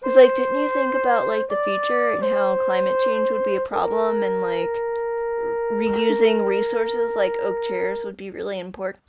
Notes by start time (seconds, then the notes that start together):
0.02 C5
1.49 D5
2.21 C5
3.71 A#4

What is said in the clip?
Because, like, didn't you think about, like, the future and how climate change would be a problem and, like, reusing resources like oak chairs would be really important?